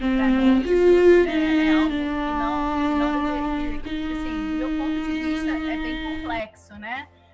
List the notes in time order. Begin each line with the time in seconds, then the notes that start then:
0.00 C4
0.65 F4
1.27 D#4
1.89 D4
3.85 D#4